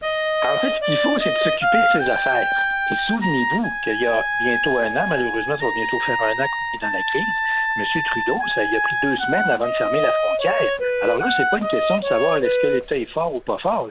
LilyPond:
\new Staff \with { instrumentName = "clarinet" } { \time 4/4 \tempo 4 = 150 dis''2 d''4 dis''4 | f''4 g''2. | ais''4 gis''2.~ | gis''2 ais''2~ |
ais''4 a''2.~ | a''4 gis''2 fis''4 | dis''2 cis''4 b'4 | fis''4 dis''4 cis''4 b'4 | }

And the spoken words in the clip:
En fait, ce qu'il faut, c'est de s'occuper de ses affaires. Et souvenez-vous qu'il y a bientôt un an, malheureusement, ça va bientôt faire un an qu'on est dans la crise, M. Trudeau, ça il a pris deux semaines avant de fermer la frontière. Alors là, c'est pas une question de savoir est-ce que l'État est fort ou pas fort.